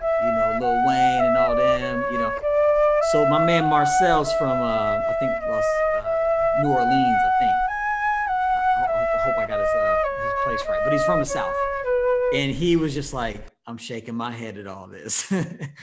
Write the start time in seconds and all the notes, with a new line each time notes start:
0.00 E5
0.60 F#5
1.19 E5
1.48 D5
1.80 C#5
2.42 D5
3.01 E5
3.59 F#5
4.23 E5
5.40 D#5
6.03 E5
6.63 F#5
7.67 G#5
8.27 F#5
8.87 E5
9.48 D#5
10.03 C#5
10.64 D#5
11.27 C#5
11.84 B4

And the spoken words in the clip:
you know, Lil Wayne and all them, you know. So my man Marcel's from, uh, I think, Los, uh, New Orleans, I think. I hope, I hope I got his, uh, his place right, but he's from the South and he was just like, I'm shaking my head at all this,